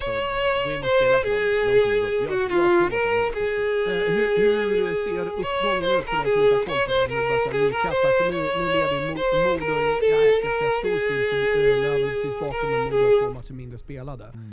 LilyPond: \new Staff \with { instrumentName = "violin" } { \time 4/4 \tempo 4 = 144 cis''2 c''4 gis'4~ | gis'4. fis'8 f'4 ais'4 | gis'1~ | gis'4 cis''4 c''8 ais'8 gis'4 |
cis''8 c''8 ais'4 gis'8 ais'8 c''4 | cis''2 c''4 ais'4 | a'4 ais'4 gis'2~ | gis'2 ais'4 gis'4 | }